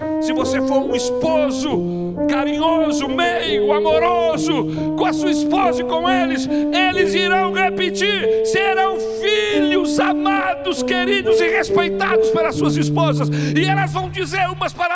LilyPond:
\new Staff \with { instrumentName = "tuba" } { \time 4/4 \tempo 4 = 139 dis'4 c'4 b4 c'4 | f4 d'4 dis'8 d'8 c'8 ais8 | gis4 ais4 dis4 dis'4 | d'4 b4 c'4 d'4 |
g2. a4~ | a2 d'2 | cis'4 b4 a4 g4 | a4 d2. | }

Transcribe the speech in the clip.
Se você for um esposo carinhoso, meigo, amoroso com a sua esposa e com eles, eles irão repetir, serão filhos amados, queridos e respeitados pelas suas esposas, e elas vão dizer umas para